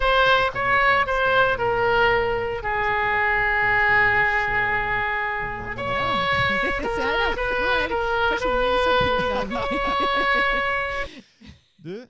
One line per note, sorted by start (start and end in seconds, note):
0.00 0.51 C5
0.54 1.06 C#5
1.06 1.58 C5
1.58 2.62 A#4
2.62 5.77 G#4
5.77 6.82 C#5
6.83 7.35 A#4
7.36 7.89 B4
7.89 8.40 A#4
8.40 9.45 B4
9.50 11.06 C#5